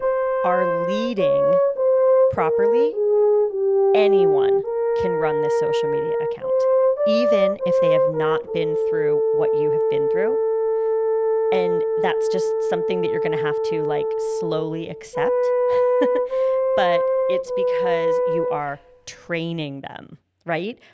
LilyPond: \new Staff \with { instrumentName = "horn" } { \time 4/4 \tempo 4 = 103 c''2 cis''4 c''4 | ais'4 gis'4 g'2 | ais'2. c''4 | d''4 c''4 ais'8 a'4.~ |
a'1~ | a'1~ | a'2 b'2 | c''2 b'2 | }